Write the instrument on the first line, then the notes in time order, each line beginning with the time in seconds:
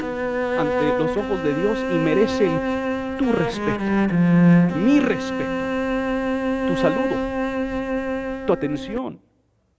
cello
0.00 B3
1.18 C4
3.23 A#3
3.53 G#3
3.79 G3
4.11 F3
4.69 C4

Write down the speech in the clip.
ante los ojos de Dios y merecen tu respeto, mi respeto, tu saludo, tu atención,